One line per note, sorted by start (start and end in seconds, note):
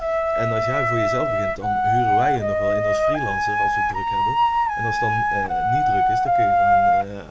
0.00 1.56 E5
1.60 2.38 F#5
2.39 3.14 D#5
3.14 3.92 G#5
3.93 4.68 A#5
4.68 5.46 G#5
5.47 6.25 F#5
6.25 7.03 F5